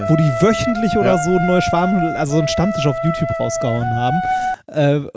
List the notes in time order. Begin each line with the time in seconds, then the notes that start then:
0.00 E5
0.73 F5
2.28 E5
3.80 F#5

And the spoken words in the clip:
ja, wo die wöchentlich oder so ein neues Schwarm also so einen Stammtisch auf YouTube rausgehauen haben. Äh,